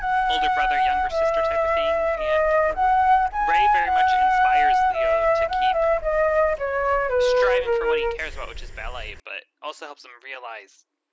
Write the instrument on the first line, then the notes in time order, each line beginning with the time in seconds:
flute
0.00 F#5
1.10 E5
2.17 D#5
2.74 F#5
3.32 G#5
3.84 F#5
4.93 E5
5.48 F#5
5.72 E5
6.01 D#5
6.58 C#5
7.09 B4
7.64 A#4